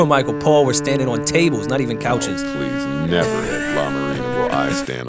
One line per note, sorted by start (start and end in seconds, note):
0.00 2.06 D3
2.06 3.08 C#4
3.08 3.43 A3
3.49 3.84 D4
3.84 4.16 C#4
4.16 4.51 B3
4.51 4.86 C#4